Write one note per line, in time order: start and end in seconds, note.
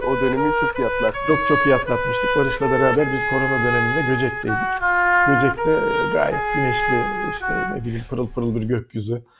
0.00 0.35 B4
0.35 0.72 A#4
0.74 1.11 B4
1.13 1.85 C#5
1.85 2.59 B4
2.60 2.97 A4
2.97 4.45 G#4
4.46 4.80 F#4
4.80 5.54 F4
5.57 6.31 A#4
6.31 7.40 G#4
7.40 7.77 F#4